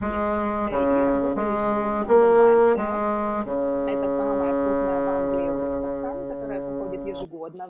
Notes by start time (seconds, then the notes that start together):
0.01 G#3
0.71 C#3
1.35 G#3
2.08 A#3
2.76 G#3
3.44 C#3